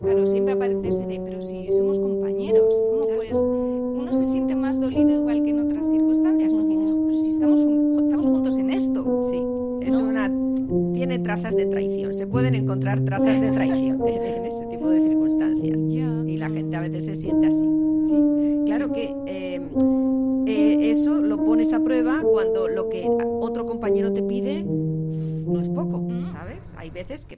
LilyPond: \new Staff \with { instrumentName = "tuba" } { \time 4/4 \tempo 4 = 73 g4 fis4 g4 a4 | b4 c'4 d'4 dis'4~ | dis'4 d'4 c'4 b4 | c'4 f4 g4 c4 |
c'4 ais4 dis'4 dis4~ | dis4 dis'4 d'4 cis'4 | c'4 d'4 dis'4 a4 | ais4 g4 dis4 f4 | }